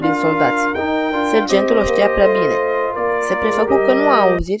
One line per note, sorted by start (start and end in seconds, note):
0.00 0.73 D4
0.00 0.74 F4
0.00 1.48 A#4
0.00 0.74 F5
0.74 1.11 D#4
0.74 1.12 D#4
0.74 1.47 G5
1.11 1.48 D4
1.11 1.48 F4
1.48 1.85 C4
1.48 2.22 G4
1.48 2.93 C5
1.48 2.94 D#5
1.86 2.19 A#3
2.19 2.93 A3
2.19 3.66 F4
2.93 3.48 A#3
2.93 4.39 A#4
2.93 3.68 D5
3.48 3.66 G#3
3.66 4.39 G3
3.66 4.39 G4
3.66 4.39 D#5